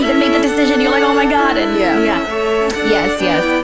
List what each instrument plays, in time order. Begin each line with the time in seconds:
0.00 cello C#4, viola E4, violin A4 E5
0.45 cello D4, viola D4, violin F#5
1.37 viola E4, violin E5
1.83 cello C#4
2.25 cello A3, viola A4, violin C#5
2.72 cello D4, violin D5 F#5
3.18 cello B3, viola D4, violin G5
3.41 viola E4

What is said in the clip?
You gotta make the decision. You're like, oh my god, and Yeah. yeah, yes, yes.